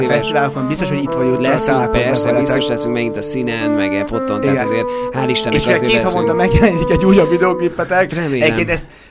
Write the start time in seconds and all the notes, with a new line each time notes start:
0.00 A3
0.53 G#3
0.76 F#3
1.04 E3
1.54 A3
2.03 D3
3.59 D4
4.11 C4
4.60 B3
5.14 A3
6.18 A#3
6.68 B3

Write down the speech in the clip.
a éves. fesztiválokon biztos, hogy itt vagy ott Leszünk, persze, veletek. biztos leszünk megint a színen, meg e foton, tehát Igen. azért hál' Istennek És azért két leszünk. havonta megjelenik egy újabb videóklippetek. Remélem. Egyébként ezt